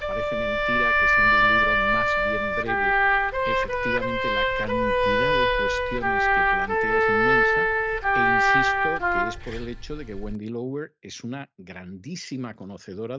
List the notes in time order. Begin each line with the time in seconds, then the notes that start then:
0.00 D5
2.65 G4
3.32 C5
3.68 B4
4.00 C5
4.68 B4
6.01 G4
6.68 A4
8.02 G4
9.00 F4